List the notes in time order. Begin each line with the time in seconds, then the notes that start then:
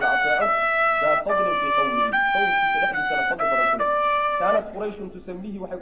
0.00 F#5
0.40 E5
1.28 D5
2.11 G5
2.93 F#5
3.38 E5
3.78 D5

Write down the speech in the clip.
la ateeco daa fadlin fii qawmihi qowmkiisa dhexdiisana fadli badan ku leh. Kaanat qurayshun tusamiihi waxay